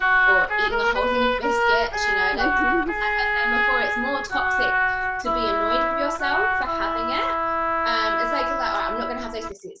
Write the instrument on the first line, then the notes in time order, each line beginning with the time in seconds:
oboe
0.00 F#4
0.49 G#4
0.70 A#4
0.94 B4
1.41 A#4
1.91 G#4
2.38 F#4
2.87 G#4
4.29 F#4
5.24 E4
6.19 F#4
6.65 E4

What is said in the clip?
or eating a whole thing of biscuits you know like like i was saying before it's more toxic to be annoyed with yourself for having it um, it's like, it's like, all right, I'm not going to have those biscuits.